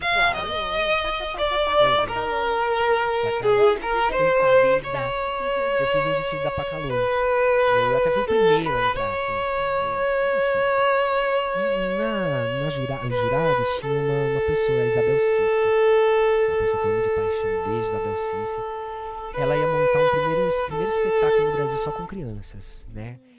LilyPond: \new Staff \with { instrumentName = "violin" } { \time 4/4 \tempo 4 = 87 f''8 dis''4. d''4 ais'4~ | ais'4 gis'8 ais'8 c''4 cis''4~ | cis''2 b'2 | a'8 b'8 cis''2.~ |
cis''2. b'4 | a'1~ | a'1 | b'2 a'2 | }